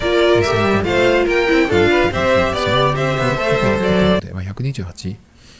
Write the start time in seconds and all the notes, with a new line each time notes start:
0.00 A#3 F4 A#4 D5
0.41 A3 G4 E5
0.63 G3
0.83 A3 F4 C5 F5
1.24 A#3 A#4 G5
1.47 C4 E4
1.67 D4 F4 A4 F5
1.90 B4
2.11 C4 G4 C5 E5
2.52 B3 D5
2.95 C4 C5 E5
3.18 B3
3.36 A3 A4
3.60 G3
3.78 F#3 D5